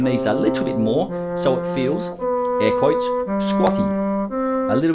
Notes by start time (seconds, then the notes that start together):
0.00 C3
1.07 F3
2.18 B3
3.25 G3
4.29 C4